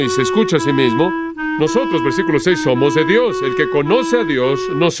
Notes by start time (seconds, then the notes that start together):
0.00 F#4
0.55 E4
1.34 D#4
1.63 E4
2.45 D#4
2.71 E4
3.25 F#4
3.81 E4
4.37 F#4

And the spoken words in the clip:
y se escucha a sí mismo. Nosotros, versículo 6, somos de Dios. El que conoce a Dios nos